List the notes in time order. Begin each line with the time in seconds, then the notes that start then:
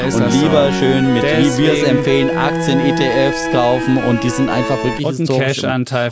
0.00 F#3 C#4 A#4 F#5
1.03 B3 D#4 B4
1.28 C#4 E4
1.54 D#4 F#4
1.78 B3 D#4
2.06 E4 G#5
2.31 E3
3.08 E4
3.75 D#4
3.97 C#4 C#5
4.26 B3
4.47 A3 A5